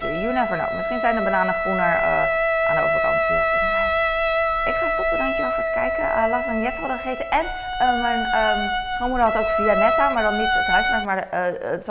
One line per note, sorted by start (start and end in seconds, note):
0.00 7.38 E5
7.41 9.25 F#5
9.26 10.16 E5
10.16 11.05 F#5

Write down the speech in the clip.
You never know. Misschien zijn de bananen groener aan de overkant hier in Rijssen. Ik ga stoppen, dankjewel voor het kijken. Uh, Jet hadden gegeten. En uh, mijn um, schoonmoeder had ook Vianetta, maar dan niet het huismerk, maar uh, ze